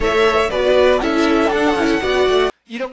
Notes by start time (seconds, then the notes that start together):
0.00 A3 A4 C#5 E5
0.50 B3 F#4 B4 D5
1.01 C#4 E4 A4 E5
1.49 D4 F#5
1.74 C#4 E4
2.01 B3 F#4 D5
2.28 A3